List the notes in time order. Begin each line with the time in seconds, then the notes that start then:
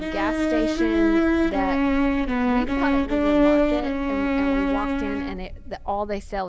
0.00 D#4
0.77 E4
1.52 C#4
2.27 B3
2.67 C#4
3.09 D4
3.82 C#4